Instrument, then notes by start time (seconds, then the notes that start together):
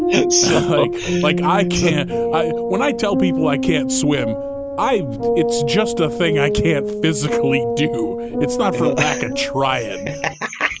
tuba
0.00 F4
1.05 F3
2.09 A#3
3.11 C4
4.15 C#4
5.19 A#3
6.22 G#3
7.26 A#3
8.32 B3
9.29 C#4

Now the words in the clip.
So, like like I can't I when I tell people I can't swim I it's just a thing I can't physically do. It's not for lack of trying.